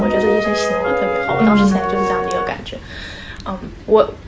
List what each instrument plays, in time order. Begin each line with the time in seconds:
0.00 tuba B3, trombone D#4, horn F#4, trumpet D#5
0.24 tuba A#3
0.42 tuba G#3, trombone G#4, horn B4
0.83 tuba C#4, trumpet F5
1.27 tuba C#3, trombone F#4, horn A#4
1.49 trombone F4, horn G#4
1.68 tuba F#3, trombone F#4, horn A#4, trumpet C#5